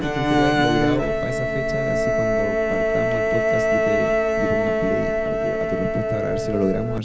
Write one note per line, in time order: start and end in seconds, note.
0.00 1.02 D3
0.00 1.00 D4
0.00 6.98 A4
0.00 0.98 F#5
0.98 6.98 A3
0.98 6.98 C#4
0.98 6.98 E5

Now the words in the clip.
que te gustaría haber logrado para esa fecha? Así cuando partamos el podcast, yo, te, yo ponga play a, lo que, a tu respuesta para ver si lo logramos, a ver